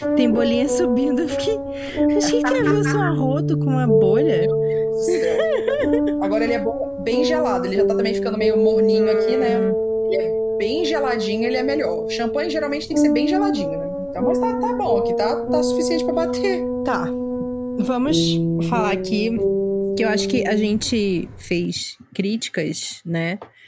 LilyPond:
\new Staff \with { instrumentName = "tuba" } { \time 4/4 \tempo 4 = 93 d'8 cis'8 b4 cis'4 d'4 | d2 a2~ | a4 d'4 cis'4 b4 | g4 a2.~ |
a1 | d'4 cis'4 b4 ais4 | b1 | e4 fis4 g2 | }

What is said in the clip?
tem bolinha subindo. Eu fiquei. Mas que é ver o seu arroto com uma bolha? Agora ele é bom, bem gelado. Ele já tá também ficando meio morninho hum. aqui, né? Hum. Ele é bem geladinho, ele é melhor. Champanhe geralmente tem que ser bem geladinho, né? Então, mas tá, tá bom aqui, tá, tá suficiente para bater. Tá. Vamos falar aqui que eu acho que a gente fez críticas, né?